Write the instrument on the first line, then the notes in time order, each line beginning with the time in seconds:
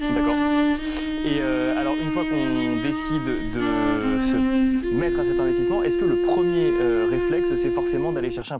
viola
0.00 D4
0.78 D#4
3.59 D4
4.01 C4
4.83 F4